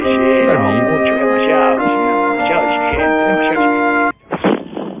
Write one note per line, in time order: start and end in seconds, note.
0.00 1.77 C4
0.00 1.18 G4
0.00 0.60 C5
0.00 1.79 D#5
0.62 1.20 D#5
1.20 1.76 G#4
1.20 1.79 C5
1.76 2.36 D4
1.76 2.35 F4
1.76 4.11 A#4
1.76 2.96 F5
2.36 2.96 A#3
2.36 2.94 D4
2.96 3.55 D#4
2.96 3.54 G5
3.54 4.11 D4
3.54 4.11 F4
3.54 4.11 F5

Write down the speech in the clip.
sí, no, mucho, demasiado, señor, demasiado exigente, demasiado exigente.